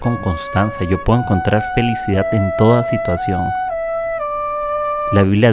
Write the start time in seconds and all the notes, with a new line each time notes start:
0.01 C#5
1.10 F#5
2.12 E5
3.16 F#5
3.69 E5
4.19 D5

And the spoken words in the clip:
con constancia. Yo puedo encontrar felicidad en toda situación. La Biblia